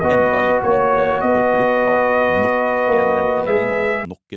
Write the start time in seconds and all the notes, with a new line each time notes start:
0.00 B3 F#4 B4 D#5
0.62 A#3 C#5
1.20 B3 B4 D#5
2.87 A#3
3.45 G#3 G#4 E5